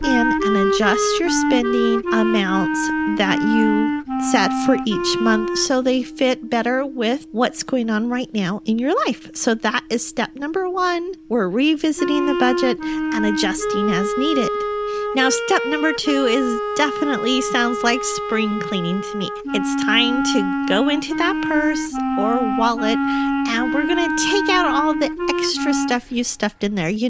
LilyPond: \new Staff \with { instrumentName = "clarinet" } { \time 4/4 \tempo 4 = 74 dis'8 g'8 gis'8 d'8 g'8 f'8 dis'4 | d'4 c'4 f'4 dis'4~ | dis'1~ | dis'2~ dis'8. f'4 dis'16~ |
dis'8. gis'2 ais'4 gis'16~ | gis'1 | cis'2 dis'4 c'4 | cis'4 dis'2 f'8 cis'8 | }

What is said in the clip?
in and adjust your spending amounts that you set for each month so they fit better with what's going on right now in your life. So that is step number one. We're revisiting the budget and adjusting as needed. Now, step number two is definitely sounds like spring cleaning to me. It's time to go into that purse or wallet and we're going to take out all the extra stuff you stuffed in there. You